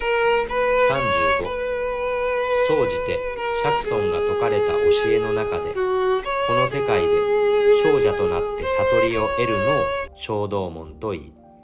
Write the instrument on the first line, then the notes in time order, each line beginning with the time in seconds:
violin
0.00 A#4
0.49 B4
0.94 C#5
1.44 B4
3.36 A#4
3.84 G#4
5.74 F#4
6.24 C#5
6.70 G#4
8.62 C5
9.11 C#5